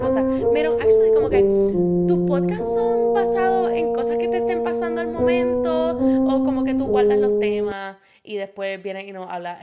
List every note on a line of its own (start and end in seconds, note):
0.00 0.41 C4
0.41 0.82 A#3
0.82 1.25 A3
1.31 1.72 G3
1.72 2.58 F3
2.59 5.16 A#3
5.17 5.98 B3
5.98 6.84 C4
6.86 7.72 G#3